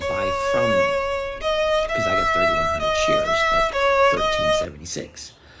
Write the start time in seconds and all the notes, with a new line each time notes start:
0.00 C#5
1.41 D#5
1.88 E5
2.79 D#5
3.25 E5
3.72 C#5
4.16 D#5